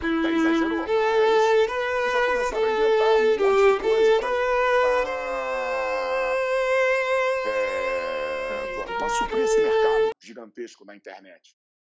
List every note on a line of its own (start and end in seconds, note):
0.02 0.86 E4
0.86 1.67 A4
1.67 2.52 B4
2.54 3.38 A4
3.38 3.80 G4
3.83 4.21 A4
4.21 5.05 B4
5.05 8.85 C5
8.86 9.28 A#4
9.30 10.12 A4